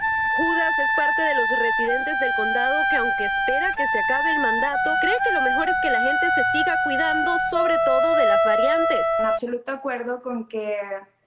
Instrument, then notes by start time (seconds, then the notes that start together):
clarinet
0.00 A5
1.87 G5
3.75 A5
4.72 F#5
5.18 G5
5.65 F#5
7.52 E5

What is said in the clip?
Judas es parte de los residentes del condado que aunque espera que se acabe el mandato, cree que lo mejor es que la gente se siga cuidando, sobre todo de las variantes. En absoluto acuerdo con que